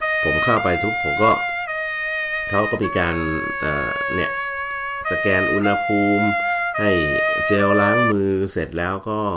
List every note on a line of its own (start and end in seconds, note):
0.00 0.56 D#5
0.56 1.67 F5
1.67 2.79 D#5
2.82 5.04 C#5
5.04 5.60 D#5
5.63 6.74 F5
6.74 7.58 D#5
7.58 8.12 D5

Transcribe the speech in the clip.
ผมเข้าไปทุกผมก็เขาก็มีการเนี่ยสแกนอุณหภูมิให้เจลล้างมือเสร็จแล้วก็